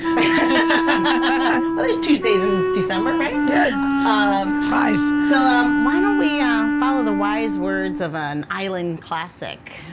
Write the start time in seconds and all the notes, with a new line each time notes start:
0.00 E4
2.19 F#4
2.90 E4
3.30 D4
3.67 C#4
4.41 D4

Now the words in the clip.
well, there's Tuesdays in December, right? Yes. Um, Five. So um, why don't we uh, follow the wise words of an island classic?